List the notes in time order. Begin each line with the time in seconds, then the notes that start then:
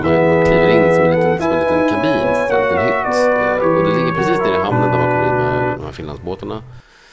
0.00 E3 B3 G#4 E5
1.11 A4 F#5
1.38 E4 B4 G#5
1.66 D#4
1.92 C#4 C#5
2.21 B3
2.48 A#3 F#4 F#5
2.77 E5
3.04 B3 B4 D5
3.59 E3 G4 C#5
4.14 F#3 F#4 A#4
4.39 E4
4.69 B2 D4 F#4 B4